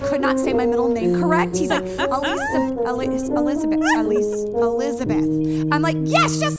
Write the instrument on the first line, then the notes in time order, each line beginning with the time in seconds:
tuba
0.00 C#4
0.22 C4
0.51 A#3
1.00 F3
1.51 F#3
1.98 C#4
2.52 C4
2.76 A#3
3.03 C4
3.30 D4
3.55 D#4
4.04 G#3
4.53 A#3
5.06 D#3